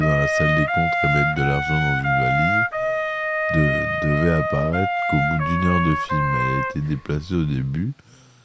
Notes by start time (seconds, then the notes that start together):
0.00 D#5
0.67 F5
1.35 F#5
2.03 F5
2.72 D#5
4.72 F5
5.38 C#5
6.09 C5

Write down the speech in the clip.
dans la salle des comptes et mettre de l'argent dans une valise devait apparaître qu'au bout d'une heure de film. Elle a été déplacée au début